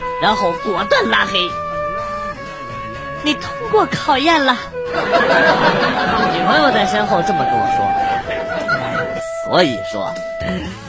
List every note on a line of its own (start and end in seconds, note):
0.00 0.57 B4
0.57 1.16 C#5
1.17 2.34 D5
2.35 4.71 C#5
4.72 5.89 B4
5.89 7.05 F#5
7.05 8.22 G5
8.24 10.58 E5